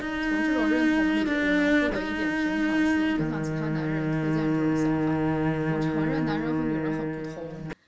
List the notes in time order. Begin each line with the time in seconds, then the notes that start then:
0.00 D#4
1.26 D4
1.94 D#4
3.19 D#3